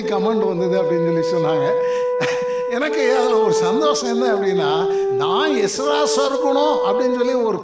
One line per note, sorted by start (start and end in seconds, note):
0.00 0.55 A4
0.55 2.85 B4
2.85 4.00 A4
4.00 5.73 G4
5.73 6.30 A4
6.30 7.46 B4